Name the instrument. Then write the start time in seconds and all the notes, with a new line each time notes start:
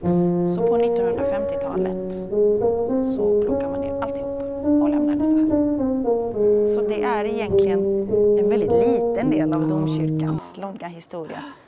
tuba
0.03 F3
0.58 A#3
1.17 C#4
1.73 F#3
2.30 G#3
2.60 A#3
2.88 C4
3.16 G#3
3.48 C#4
4.63 D4
5.19 D#4
5.50 D4
5.78 C4
6.04 A#3
6.33 G#3
7.49 G3
8.09 G#3
8.67 A#3
9.22 D#3